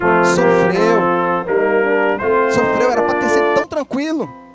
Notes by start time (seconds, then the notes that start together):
0.00 F3 A3 C4 F4
0.36 A#3 G4
0.71 C4 F4 A4
1.45 G3 A#3 D#4 A#4
1.83 D4
2.18 A3 C4 F4 C5
2.56 D#4
2.91 A#3 D4 F4 D5
3.27 A3